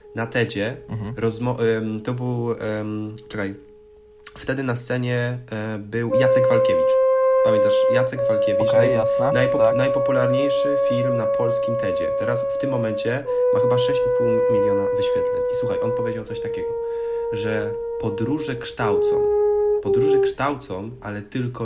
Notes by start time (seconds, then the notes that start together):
0.00 G#4
6.09 C5
8.14 C#5
13.24 B4
16.27 A#4
18.79 G#4
19.84 G4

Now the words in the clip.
na TEDzie, mhm. rozmo- to był, czekaj, wtedy na scenie e, był Jacek Walkiewicz. Pamiętasz, Jacek Walkiewicz, jasne, najpo- tak. najpopularniejszy film na polskim TEDzie. Teraz w tym momencie ma chyba 6,5 miliona wyświetleń. I słuchaj, on powiedział coś takiego, że podróże kształcą. Podróże kształcą, ale tylko